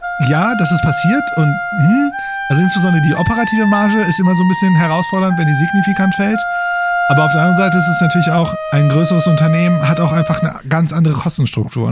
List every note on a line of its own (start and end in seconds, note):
0.00 2.11 F5
2.11 3.15 G5
3.15 4.21 A5
4.21 5.26 A#5
5.28 6.32 G5
6.32 8.41 F5
8.41 10.51 D#5